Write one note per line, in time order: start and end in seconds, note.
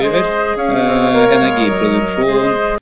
0.00 0.55 G#3
0.00 1.12 G#4
0.00 0.57 C5
0.00 0.56 D#5
0.55 0.83 C#4
0.55 2.25 C#5
0.55 1.66 F5
0.86 1.13 C4
1.13 1.41 A#3
1.13 2.25 A#4
1.41 1.68 G#3
1.66 2.24 F#3
1.66 2.78 D#5
2.25 2.78 G#3
2.25 2.78 G#4
2.25 2.78 C5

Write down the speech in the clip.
gjøre. Eh, energiproduksjon